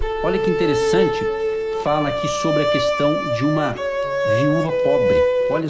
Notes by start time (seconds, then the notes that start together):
0.01 A4
1.86 D5
3.76 C#5
4.68 B4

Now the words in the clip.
Olha que interessante, fala aqui sobre a questão de uma viúva pobre. Olha